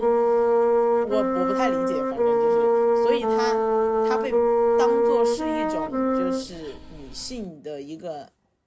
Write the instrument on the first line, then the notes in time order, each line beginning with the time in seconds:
bassoon
0.00 A#3
1.08 C4
2.16 A#3
3.19 A3
4.30 A#3
5.37 D#4
5.90 C4